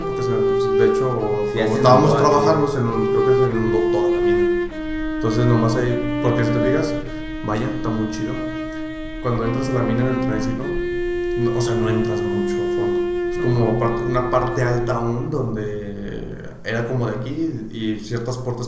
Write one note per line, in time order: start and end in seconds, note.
0.00 1.18 G4
1.20 2.91 G#4
2.91 3.50 G4
3.52 4.70 F4
4.70 5.87 D#4
5.87 7.04 D4
7.06 9.41 D#4
9.41 10.59 C4
10.61 15.32 F4